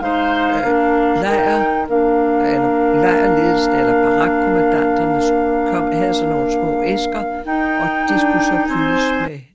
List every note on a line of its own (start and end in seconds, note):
0.00 0.62 G#3
0.00 0.62 D#4
0.00 0.62 C5
0.00 1.24 F5
0.62 1.24 A#3
0.62 1.24 D4
0.62 8.67 A#4
1.25 1.88 D#3
1.25 1.87 D#4
1.25 1.87 G5
1.87 7.44 A#3
1.87 7.44 D4
1.87 7.45 F5
7.44 9.28 D#4
7.44 8.06 D#4
7.44 8.65 G5
8.06 8.68 D4
8.65 9.28 C4
8.65 9.28 C5
8.65 9.27 G#5